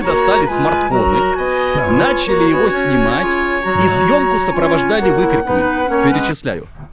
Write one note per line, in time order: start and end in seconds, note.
0.00 0.48 A#3
0.00 0.48 F#4
0.00 0.45 C#5
0.00 0.47 A#5
0.45 0.90 G#3
0.45 0.90 F4
0.45 0.90 B4
0.45 0.90 G#5
0.90 1.35 F#3
0.90 1.80 F#4
0.90 1.36 A#4
0.90 1.34 A#5
1.34 2.25 B3
1.34 1.81 D#5
1.34 2.25 G#5
1.81 2.28 F4
1.81 5.42 C#5
2.25 2.48 A#3
2.25 3.18 F#4
2.25 2.49 A#5
2.50 2.70 B3
2.50 3.63 G#5
2.70 3.15 C#4
3.18 3.64 C#3
3.18 3.62 F4
3.62 4.53 F#3
3.62 4.50 F#4
3.62 4.51 A#5
4.50 4.98 C#4
4.50 4.95 F4
4.50 4.95 G#5
4.95 5.45 A#3
4.95 5.18 F#4
4.95 6.31 F#5
5.18 5.41 E4
5.44 5.89 B3
5.44 5.85 D#4
5.44 5.90 B4
5.85 6.11 A#3
5.85 6.30 C#4
5.85 6.10 C#5
6.10 6.32 G#3
6.10 6.32 B4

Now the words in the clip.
достали смартфоны, Так. начали его снимать и Да. съемку сопровождали выкриками. Перечисляю.